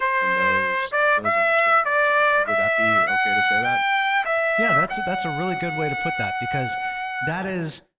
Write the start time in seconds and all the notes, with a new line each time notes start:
0.00 C5
0.91 D5
1.24 E5
1.85 D5
2.46 E5
3.07 F#5
3.63 G5
4.25 E5
4.89 F#5